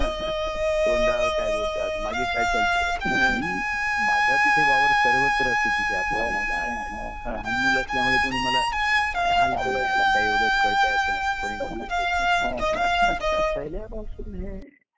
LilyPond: \new Staff \with { instrumentName = "violin" } { \time 4/4 \tempo 4 = 141 dis''1~ | dis''4 f''2 g''4 | gis''1~ | gis''1~ |
gis''4. g''4 gis''4 ais''8~ | ais''8 gis''4 f''4 g''4.~ | g''1 | f''4. dis''8 f''4 dis''4 | }